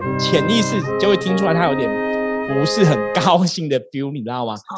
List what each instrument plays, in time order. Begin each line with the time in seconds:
0.00 tuba C3, trombone G3, horn D#4, trumpet C5
0.81 tuba G#3, trombone C4, horn G#4, trumpet D#5
1.23 tuba A#3, trombone C#4, horn G4
1.64 tuba C4, trombone D#4, horn G#4
2.46 tuba G#3, trombone G#4, horn C5